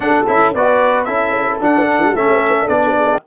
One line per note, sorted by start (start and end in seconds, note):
0.00 0.24 D4
0.00 0.54 A4
0.00 0.26 F#5
0.27 0.53 C#4
0.27 0.53 E4
0.27 0.54 E5
0.53 1.07 B3
0.53 1.06 F#4
0.53 1.06 B4
0.53 1.04 D5
1.04 1.60 C#4
1.04 1.60 E4
1.04 2.94 A4
1.04 1.58 E5
1.60 2.14 D4
1.60 2.13 D4
1.60 2.16 F#5
2.13 2.66 A3
2.13 2.67 C#4
2.13 2.68 E5
2.67 3.18 B3
2.67 3.18 D4
2.67 3.18 D5
2.96 3.18 G#4